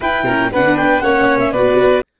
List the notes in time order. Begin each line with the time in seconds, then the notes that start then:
0.00 E4 B4 G5
0.24 C#4 A#4
0.51 B3 D4 B4 F#5
0.76 G5
1.00 A#3 C#4 C#5 F#5
1.39 E5
1.51 B3 F#4 B4 D5